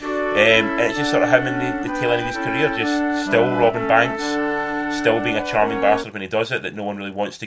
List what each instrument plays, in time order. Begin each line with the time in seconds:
0.00 bassoon D4, clarinet F#4, oboe A4, flute D5
0.47 bassoon C#4, clarinet E4, flute E5
0.93 clarinet D4, bassoon D4, flute F#5
1.39 bassoon C#4
1.85 bassoon B3, oboe B4, flute G5
2.32 bassoon C#4, clarinet E4, oboe A4
2.77 clarinet D4, bassoon D4, flute F#5
3.25 bassoon G3, oboe B4, flute E5
3.72 bassoon A3, clarinet C#4, oboe A4
4.16 bassoon D3, clarinet D4, flute F#5
5.15 bassoon D4
5.34 oboe B4
5.59 bassoon A#3, clarinet C#4, oboe C#5